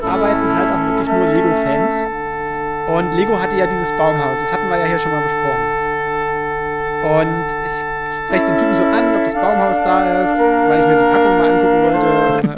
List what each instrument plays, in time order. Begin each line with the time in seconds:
0.00 bassoon A2, clarinet C#4, oboe E4, flute A4
1.05 bassoon A3, oboe A4, flute E5
2.05 bassoon D3, clarinet D4, flute F#5
8.28 bassoon C#4, clarinet E4, flute E5
9.32 clarinet D4, bassoon D4, flute F5
10.37 bassoon A#3, oboe A#4
11.92 bassoon A3, oboe C5